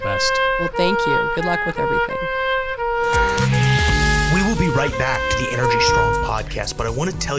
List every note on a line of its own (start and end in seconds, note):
0.00 0.70 C5
0.73 1.39 A#4
1.39 1.73 G#4
1.75 2.08 A#4
2.08 2.77 C5
2.77 3.47 A#4
3.50 4.55 G#4
4.55 4.90 A#4
4.91 5.61 C5
5.61 6.30 A#4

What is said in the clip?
best. Well, thank you. Good luck with everything. We will be right back to the Energy Strong podcast, but I want to tell